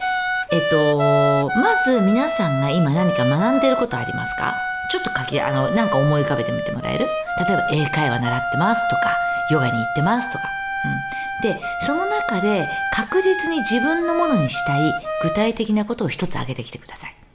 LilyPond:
\new Staff \with { instrumentName = "clarinet" } { \time 4/4 \tempo 4 = 124 fis''4 d''4 e''4 fis''4 | e''2 d''4 e''4 | fis''2. d''4~ | d''2 dis''4 f''4 |
g''4 f''2.~ | f''4 g''2. | f''2 g''4 gis''4 | g''4 dis''4 f''4 dis''4 | }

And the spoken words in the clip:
えっと、まず皆さんが今何か学んでることありますか？ちょっと書き、あの、なんか思い浮かべてみてもらえる？例えば英会話習ってますとか、ヨガに行ってますとか。うん、で、その中で確実に自分のものにしたい具体的なことを一つ挙げてきてください。